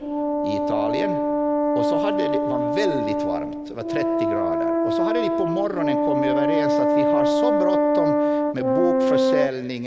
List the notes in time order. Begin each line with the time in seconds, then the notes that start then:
0.00 D4
3.80 E4
5.71 D4
8.56 C4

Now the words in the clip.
i Italien, och så hade det var väldigt varmt, det var 30 grader. Och så hade de på morgonen kommit överens att vi har så bråttom med bokförsäljning,